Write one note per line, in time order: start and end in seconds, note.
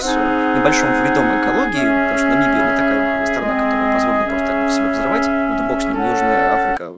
0.00 1.69 C4
0.00 1.72 D#4
0.00 5.93 G#4
0.00 1.69 F#5
1.72 2.56 C#4
1.72 3.42 C#4
1.72 3.42 E5
2.56 3.40 C#3
3.40 4.25 G#3
3.40 4.23 C4
3.40 4.26 D#5
4.23 5.93 C#3
4.23 6.76 C#4
4.23 5.95 E5
5.93 6.77 C#4
5.93 6.77 A4
5.93 6.77 F#5